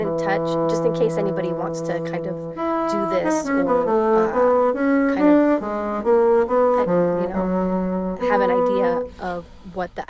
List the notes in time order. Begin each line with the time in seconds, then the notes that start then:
0.00 E3
2.55 E4
3.23 D#4
3.43 C#4
3.66 B3
3.85 A3
4.32 B3
4.73 C#4
5.18 D4
5.60 G#3
6.03 A#3
6.47 B3
6.85 F3
7.33 F#3
8.18 B3